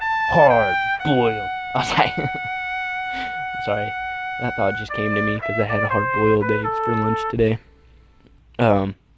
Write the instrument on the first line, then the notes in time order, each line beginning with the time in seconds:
trumpet
0.00 A5
0.49 G5
0.99 F#5
4.89 D5
5.41 E5
5.68 D5
5.89 C5
6.40 B4
6.63 A4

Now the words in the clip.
Hard boiled. I was like, I'm sorry. That thought just came to me because I had hard boiled eggs for lunch today. Um,